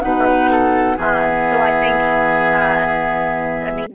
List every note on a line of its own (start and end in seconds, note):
0.00 0.98 B2
0.00 0.97 D#4
0.00 0.50 B4
0.00 0.98 F#5
0.50 0.96 A4
0.96 3.87 E3
0.96 3.87 B3
0.96 3.86 G#4
0.96 3.87 E5